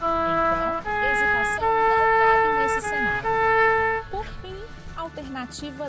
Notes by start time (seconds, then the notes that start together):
0.00 E4
0.84 G#4
1.60 A4
2.82 G#4
3.23 A4